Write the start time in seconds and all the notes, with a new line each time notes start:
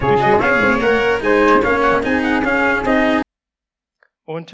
0.00 C#3 F4 G#4 C#5
0.19 F#4 D#5
0.40 C#4 G#4 C#5 F5
0.61 C4
0.80 A#3 A#4 F#5
1.20 G#3 D#4 C5 G#5
1.61 A#3 C#4 C#5 F5
1.81 F#5
2.02 C4 D#4 G#4 G#5
2.22 F#5
2.42 C#4 F5
2.84 C4 D#4 D#5